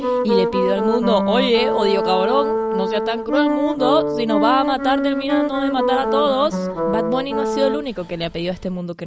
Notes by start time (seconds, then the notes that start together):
0.00 B3
0.27 A#3
0.50 B3
0.75 A3
1.00 G3
1.52 A3
3.27 D4
3.76 D3
4.26 D4
4.75 C#4
5.26 D4
5.50 C#4
5.75 B3
6.01 A3
6.25 G#3
6.50 F#3
6.73 E3
7.29 A3